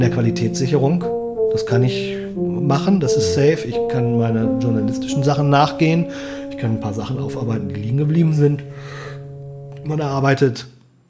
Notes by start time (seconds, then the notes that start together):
0.00 F3
1.01 A#3
1.35 A3
1.68 G3
2.35 F3
3.03 A3
3.71 A#3
4.42 C4
5.08 C#4
7.12 C#3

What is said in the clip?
der Qualitätssicherung. Das kann ich machen, das ist mhm. safe. Ich kann meine journalistischen Sachen nachgehen. Ich kann ein paar Sachen aufarbeiten, die liegen geblieben sind. Man erarbeitet